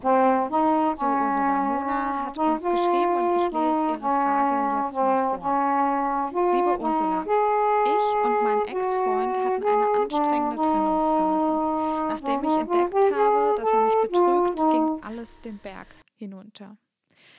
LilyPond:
\new Staff \with { instrumentName = "saxophone" } { \time 4/4 \tempo 4 = 128 c'4 dis'4 cis'2~ | cis'4 dis'8 f'2 dis'8~ | dis'8 cis'2 c'4 cis'8~ | cis'4. f'4 dis'4 gis'8~ |
gis'2~ gis'8 fis'4.~ | fis'8 gis'4 d'4 dis'4.~ | dis'2 cis'8 dis'8 f'8 g'8 | gis'4 a'4 f'4 dis'4 | }